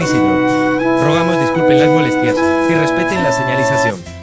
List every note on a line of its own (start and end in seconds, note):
0.00 0.79 D#4
0.00 0.78 F#4
0.00 3.12 B4
0.00 0.78 F#5
0.78 1.56 E4
0.78 1.57 E4
0.78 1.55 G#5
1.55 2.35 B3
1.55 2.34 D#4
1.55 2.32 F#5
2.36 3.13 E4
2.36 3.90 E4
2.36 3.14 G#5
3.14 3.90 C#4
3.14 3.90 C#5
3.14 3.90 A5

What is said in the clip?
Isidro. Rogamos disculpen las molestias y respeten la señalización.